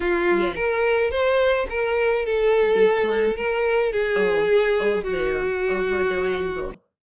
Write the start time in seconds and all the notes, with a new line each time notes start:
0.00 F4
0.55 A#4
1.10 C5
1.69 A#4
2.25 A4
3.36 A#4
3.92 G#4
5.03 F#4